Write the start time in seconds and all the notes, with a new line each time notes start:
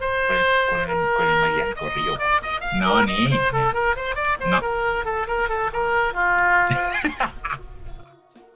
0.00 C5
0.87 A#4
1.76 D#5
2.19 D5
2.42 D#5
2.60 F5
2.85 A#4
3.07 D#5
3.30 C5
3.52 A4
3.73 A#4
3.96 C5
4.15 D5
4.40 C5
4.61 A#4
5.05 A4
5.27 A#4
5.48 A4
5.73 A#4
6.13 F4